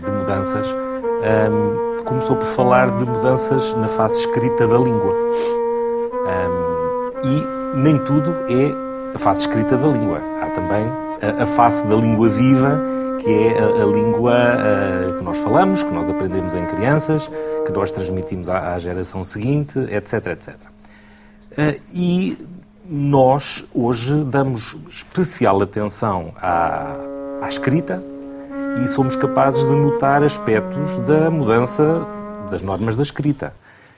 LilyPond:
\new Staff \with { instrumentName = "bassoon" } { \time 4/4 \tempo 4 = 59 c'4 ais4 a8 g8 a4 | ais2 b4 c'4~ | c'4 d'4 dis'4 d'4 | c'4 ais4 c'4 d'4 |
dis'4 dis4 gis2~ | gis1~ | gis2 cis2 | cis'8 c'8 ais8 gis8 fis4 gis4 | }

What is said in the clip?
de mudanças, começou por falar de mudanças na face escrita da língua. E nem tudo é a face escrita da língua. Há também a, face da língua viva, que é a, a língua que nós falamos, que nós aprendemos em crianças, que nós transmitimos à, à geração seguinte, etc, etc. Uh, e nós hoje damos especial atenção à, à escrita e somos capazes de notar aspectos da mudança das normas da escrita.